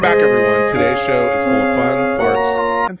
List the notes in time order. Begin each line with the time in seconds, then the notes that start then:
0.00 G#3 G#4 C5 D#5
0.74 C#4 C#5 F5
1.44 C4
2.19 A#3 F#4 F#5
2.34 A#5
2.55 F4